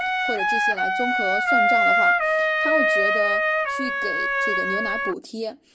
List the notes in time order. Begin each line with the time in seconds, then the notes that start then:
0.00 F#5
0.38 G#5
0.76 F#5
1.47 F5
2.20 D#5
3.65 C#5